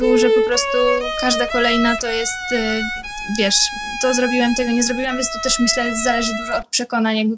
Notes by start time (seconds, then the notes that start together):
0.00 A4
0.52 C#5
1.00 D#5
1.49 E5
2.03 F#5
3.03 G#5
5.08 E5